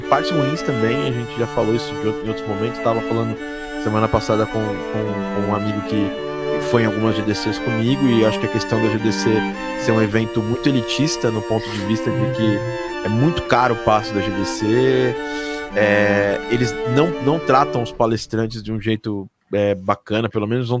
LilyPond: <<
  \new Staff \with { instrumentName = "violin" } { \time 4/4 \tempo 4 = 107 d''4 e''4 fis''2 | e''2 fis''2~ | fis''4 e''4. d''4.~ | d''4 g''4 ais''4 a''4 |
g''4 a''4 ais''2~ | ais''2 a''2 | g''2 a''8 g''8 fis''4 | g''4 fis''4 e''8 d''4. | }
  \new Staff \with { instrumentName = "violin" } { \time 4/4 a'1~ | a'1 | b'2 a'2~ | a'4 ais'8 c''8 d''4. c''8 |
ais'4 c''4 d''2~ | d''4 c''2 d''4~ | d''4 c''8 ais'8 a'2 | b'4 a'2. | }
  \new Staff \with { instrumentName = "viola" } { \time 4/4 fis'4 cis'4 d'2 | cis'2 d'2~ | d'2 cis'4 fis'4~ | fis'8 e'8 d'4 g'4. fis'8 |
d'4 dis'4 f'2~ | f'4 e'4 f'2~ | f'4 e'2 d'4~ | d'2 cis'4 fis'4 | }
  \new Staff \with { instrumentName = "cello" } { \time 4/4 d'4 a4 d2 | a2 d'4 cis'4 | b8 a8 g4 a4 d4 | d'8 c'8 ais8 a8 g4 d'4 |
g4 c'4 ais2~ | ais4 c'4 f'8 e'8 d'8 c'8 | ais4 c'4 cis'4 d'4 | g4 a2 d4 | }
>>